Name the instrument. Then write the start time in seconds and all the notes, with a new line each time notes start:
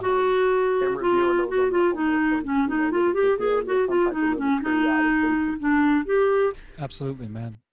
clarinet
0.00 F#4
1.00 F4
1.48 F#4
1.70 F4
1.93 D#4
2.43 C#4
2.67 D#4
2.90 F4
3.13 G4
3.38 G#4
3.65 F#4
3.88 F4
4.11 D#4
4.36 C#4
4.60 D#4
5.58 D4
6.05 G4